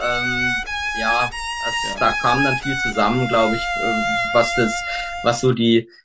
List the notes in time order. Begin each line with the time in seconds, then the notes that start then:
0.00 F#5
0.66 G#5
1.31 A#5
1.96 G#5
2.62 F#5
2.94 F5